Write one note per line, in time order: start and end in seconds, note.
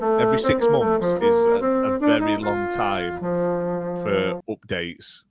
0.00 0.40 A3
0.43 0.59 C4
0.59 0.79 A#3
0.79 0.99 A3
1.00 1.19 F3
1.19 1.59 A#3
1.59 2.00 C4
2.00 2.19 D4
2.19 2.39 D#4
2.42 3.21 F4
3.21 4.41 F3